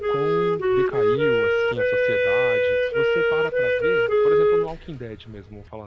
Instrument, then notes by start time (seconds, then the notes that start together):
clarinet
0.00 G#4
0.59 F#4
0.90 G#4
1.17 A#4
1.76 B4
2.92 A#4
3.51 B4
3.80 A#4
4.08 G#4